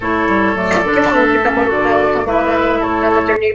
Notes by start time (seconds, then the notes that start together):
0.00 A3 E4 A4 C#5
0.28 G3
0.55 F#3 A3 D5
0.83 D3 D4
1.13 A3 E5
1.43 C#4
1.67 D3 F#4 D5
2.25 G#3 E4 B4 E5
2.79 A3 A4 C#5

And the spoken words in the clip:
Tapi kan kalau kita baru kenal sama orang sama ceweknya